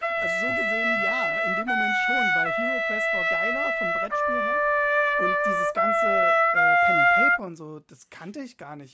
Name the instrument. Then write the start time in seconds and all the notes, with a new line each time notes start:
trumpet
0.01 E5
1.66 F#5
2.44 E5
4.10 D5
5.75 E5
6.55 F5